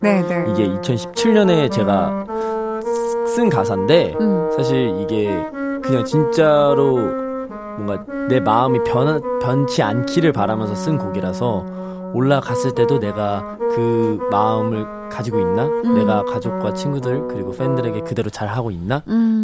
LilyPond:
\new Staff \with { instrumentName = "bassoon" } { \time 4/4 \tempo 4 = 106 f2 ais8 a8 g4 | a4 ais2~ ais16 dis8.~ | dis4~ dis16 dis'8 cis'8 c'8 ais8 gis8 ais16~ | ais16 c'4 gis4 cis'4 ais8.~ |
ais16 b4 cis'4 fis4.~ fis16~ | fis2 b8 ais8 gis4 | ais4 b4 gis4 ais4 | b4 fis4 b,4 e4 | }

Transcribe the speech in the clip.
네, 네. 이게 2017년에 제가 쓴 가사인데 음, 사실 이게 그냥 진짜로 뭔가 내 마음이 변, 변치 않기를 바라면서 쓴 곡이라서 올라갔을 때도 내가 그 마음을 가지고 있나? 음. 내가 가족과 친구들 그리고 팬들에게 그대로 잘 하고 있나? 음.